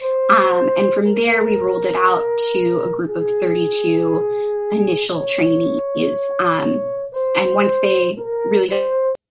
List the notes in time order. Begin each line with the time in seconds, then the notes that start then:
0.00 C5
1.04 A#4
3.05 G#4
5.11 C#5
7.12 C5
8.16 A#4
8.68 C5